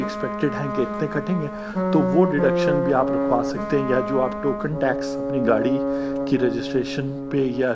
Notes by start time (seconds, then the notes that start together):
0.00 G#3
1.74 F#3
2.36 F3
2.94 C#3
3.55 G#3
4.69 C#3